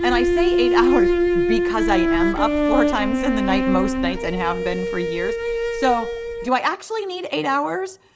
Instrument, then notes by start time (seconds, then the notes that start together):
viola
0.00 F4
1.76 E4
2.37 D4
2.95 C4
4.14 A#4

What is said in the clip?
And I say eight hours because I am up four times in the night most nights and have been for years. So do I actually need eight hours?